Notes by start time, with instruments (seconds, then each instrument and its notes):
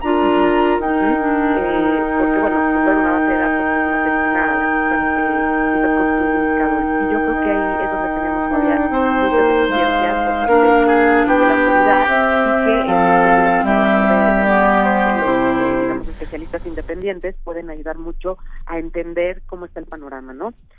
0.00 bassoon D4, clarinet F4, oboe A#4, flute A#5
0.78 bassoon D#4, clarinet D#4, flute G5
1.19 clarinet D4
1.60 clarinet D#4
4.96 bassoon D#3
7.32 bassoon D#4
8.50 bassoon D4
8.90 bassoon C4, oboe C5
9.30 bassoon A#3
9.68 bassoon G#3, flute F5
10.46 bassoon A#3, clarinet D4, oboe A#4
10.86 oboe G#4
11.26 bassoon B3, oboe G4, flute G5
12.07 bassoon C4, clarinet C4, flute E5
12.86 bassoon F3, oboe A4, flute F5
13.63 bassoon G3, oboe G4, flute E5
14.44 clarinet B3, flute D5
14.84 flute C5
15.22 bassoon C3, clarinet E4